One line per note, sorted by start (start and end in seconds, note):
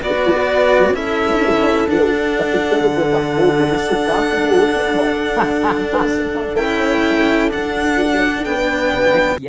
0.00 0.93 B3
0.00 0.94 F#4
0.00 0.94 B4
0.00 0.94 D5
0.93 1.87 C#4
0.93 1.88 E4
0.93 8.45 A4
0.93 1.88 E5
1.87 2.80 D4
1.87 6.57 D4
1.87 6.55 F#5
2.80 3.74 D3
3.75 6.56 D4
6.55 7.51 C#4
6.55 7.48 E4
6.55 7.49 G5
7.48 9.36 D4
7.48 8.45 D4
7.48 8.44 F#5
8.44 9.38 B3
8.44 9.38 B4
8.44 9.38 G5